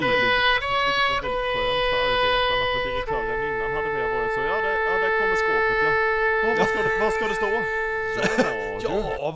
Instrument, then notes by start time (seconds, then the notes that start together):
oboe
0.00 B4
0.60 C#5
1.22 B4
3.06 A4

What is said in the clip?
tydlig. väldigt, vilket var väldigt skönt för arbetarna, för direktören innan hade mer varit så, ja, där, ja där kommer skåpet, ja. Ja, vad ska, det, vad ska det stå? Ja, du. Ja,